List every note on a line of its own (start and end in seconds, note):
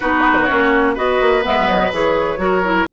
0.00 0.50 B3
0.00 0.48 D#4
0.00 0.95 F#4
0.00 0.44 B4
0.44 0.96 C#4
0.44 0.92 C#5
0.51 0.97 A#3
0.95 1.20 B3
0.95 1.42 F#4
0.95 2.39 B4
0.95 1.44 D#5
1.20 1.44 A#3
1.42 1.69 G#3
1.42 1.90 B3
1.42 1.68 E5
1.68 1.92 F#3
1.68 1.92 D#5
1.92 2.37 E3
1.92 2.37 G#4
1.92 2.87 C#5
2.37 2.85 F#3
2.37 2.61 F#4
2.37 2.87 A#4
2.64 2.87 E4